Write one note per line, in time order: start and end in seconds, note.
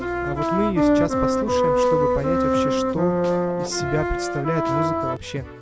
0.00 0.35 F4
0.35 0.72 E4
0.74 1.08 D4
1.08 1.45 C4
1.45 2.19 B3
2.22 2.95 C4
2.95 3.69 F3
3.70 4.43 F4
4.43 5.16 E4